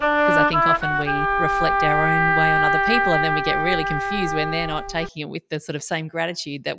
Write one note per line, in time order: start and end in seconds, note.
0.00 0.51 D4
0.51 0.78 E4
0.80 1.05 F#4
1.05 5.09 G4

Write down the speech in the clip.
Because I think often we reflect our own way on other people and then we get really confused when they're not taking it with the sort of same gratitude that